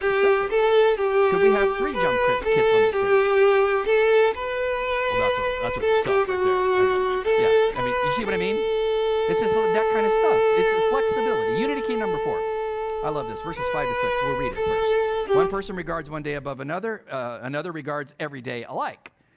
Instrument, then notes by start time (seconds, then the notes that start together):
violin
0.01 G4
0.50 A4
0.97 G4
1.94 B4
2.44 A4
2.92 G4
3.85 A4
4.34 B4
5.80 A4
6.06 G4
6.27 F#4
7.24 A4
7.74 B4
8.24 A4
13.55 B4
14.55 A4
15.27 G4